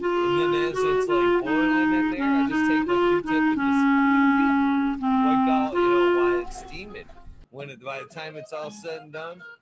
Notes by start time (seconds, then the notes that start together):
0.00 F4
0.72 F#4
1.06 F4
1.43 D#4
2.16 C#4
2.48 D#4
2.85 F4
3.23 D#4
3.55 C#4
4.98 C4
5.72 F4